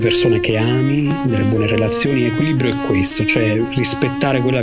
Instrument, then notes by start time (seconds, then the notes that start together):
viola
0.00 F4
0.50 D#4
1.05 C#4
1.29 C4
1.55 A#3
2.06 D#4
2.57 C#4
3.10 D#4
3.58 C#4